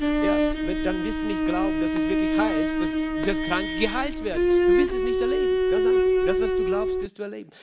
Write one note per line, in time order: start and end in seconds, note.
0.00 0.54 D4
0.54 4.32 D#4
4.34 4.88 F4
4.89 7.05 F#4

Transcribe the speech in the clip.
ja, wenn, dann wirst du nicht glauben, dass es wirklich heißt, dass, dass Kranke geheilt werden. Du wirst es nicht erleben, ganz einfach. Das, was du glaubst, wirst du erleben.